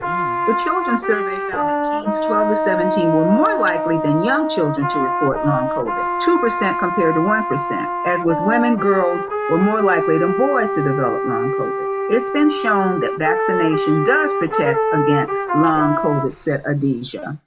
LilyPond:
\new Staff \with { instrumentName = "trombone" } { \time 4/4 \tempo 4 = 118 f'2 g'4 d'4 | dis'1~ | dis'4. f'4 dis'4 f'8~ | f'1~ |
f'16 d'4 g'4 gis'4 g'8.~ | g'1~ | g'2 a'4 g'4~ | g'8 a'16 ais'16 a'4 g'8 f'8 e'4 | }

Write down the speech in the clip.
Mm. The children's survey found that teens 12 to 17 were more likely than young children to report long COVID, 2% compared to 1%. As with women, girls were more likely than boys to develop long COVID. It's been shown that vaccination does protect against long COVID, said Adalja.